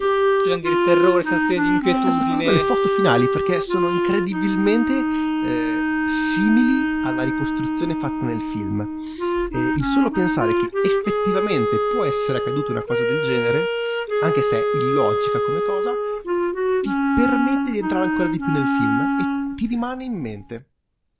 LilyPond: \new Staff \with { instrumentName = "clarinet" } { \time 4/4 \tempo 4 = 98 g'4 f'4 dis'8 d'8 c'4 | g'2 f'4 dis'4~ | dis'1~ | dis'2. f'8 dis'8 |
cis'8 dis'8 f'8 g'8 gis'2~ | gis'4 ais'2 gis'4~ | gis'2~ gis'8 f'8 fis'8 cis'8~ | cis'4 dis'4 cis'2 | }